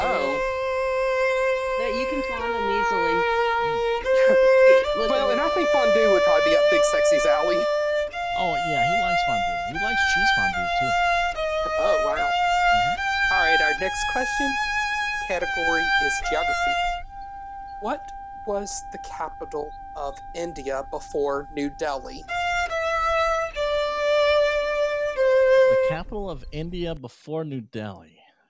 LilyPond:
\new Staff \with { instrumentName = "violin" } { \time 4/4 \tempo 4 = 74 c''2. ais'4~ | ais'4 c''4 d''2~ | d''2 f''2 | g''4 f''4 dis''4 f''4 |
g''4 gis''2 g''4 | f''4 g''2.~ | g''2.~ g''8 f''8 | e''4 d''2 c''4 | }